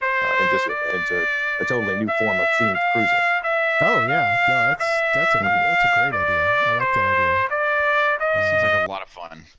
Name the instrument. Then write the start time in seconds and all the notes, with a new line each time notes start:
trumpet
0.01 C5
0.68 D5
2.07 E5
2.74 F5
3.43 E5
4.08 F5
4.79 E5
5.43 F5
6.11 D5
6.80 C5
7.50 D5
8.19 D#5